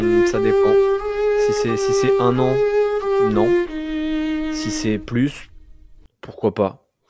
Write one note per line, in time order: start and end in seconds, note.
0.00 0.32 F4
0.32 0.99 G4
0.99 1.66 G#4
1.67 2.34 G4
2.35 3.00 G#4
3.00 3.33 G4
3.33 3.66 F4
3.67 5.02 D#4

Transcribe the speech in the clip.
Hmm, ça dépend. Si c'est si c'est un an, non. Si c'est plus, pourquoi pas.